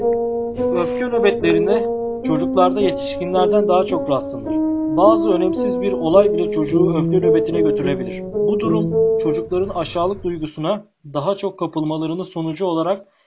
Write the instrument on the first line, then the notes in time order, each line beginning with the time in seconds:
tuba
0.00 A#3
0.57 B3
1.12 A#3
1.41 G#3
1.67 A#3
2.22 C4
2.80 C#4
3.34 G#3
3.89 C#4
4.45 D#4
5.03 E4
5.55 B3
6.12 G#3
6.70 E3
7.21 A3
7.52 G#3
7.81 F#3
8.32 G#3
8.63 E3
8.91 A3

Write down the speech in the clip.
Öfke nöbetlerine çocuklarda yetişkinlerden daha çok rastlanır. Bazı önemsiz bir olay bile çocuğu öfke nöbetine götürebilir. Bu durum çocukların aşağılık duygusuna daha çok kapılmalarının sonucu olarak